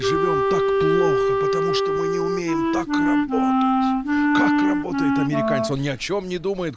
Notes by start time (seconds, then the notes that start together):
0.00 G4
2.43 E4
2.86 D4
3.26 C4
4.03 D4
4.89 C#4
5.29 A3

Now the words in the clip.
живем так плохо, потому что мы не умеем так работать. Как работает американец? Он ни о чем не думает,